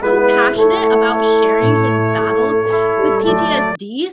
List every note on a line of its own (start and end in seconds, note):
0.00 0.54 G#3
0.00 0.54 B3
0.00 2.69 E4
0.00 0.55 B4
0.54 2.69 A3
0.54 1.61 A3
0.54 3.26 C#5
1.61 2.15 A2
2.17 2.97 A3
2.69 3.21 E4
2.69 3.75 A4
2.97 3.24 G3
3.21 3.74 A3
3.21 3.75 D5
3.27 3.75 F#3